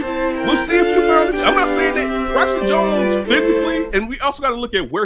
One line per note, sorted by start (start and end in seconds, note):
0.00 0.67 C4
0.00 0.68 E4
0.00 0.33 C5
0.00 0.32 A5
0.35 0.68 A#4
0.35 0.69 G5
0.68 1.33 D4
0.68 1.31 F4
0.68 1.31 A4
0.68 1.31 F5
1.31 1.99 B3
1.31 1.93 D4
1.31 2.28 G4
1.31 1.62 G5
1.62 1.94 F5
1.93 2.25 C4
1.93 2.60 C4
1.93 2.60 E5
2.27 2.92 G4
2.27 2.94 C5
2.60 3.24 G3
2.60 3.24 D5
2.92 3.25 F4
2.92 3.25 B4
3.25 3.90 A3
3.25 3.90 E4
3.25 3.89 A4
3.25 3.91 C5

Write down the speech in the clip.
you? We'll see if you found it. I'm not saying that Braxton Jones physically, and we also got to look at where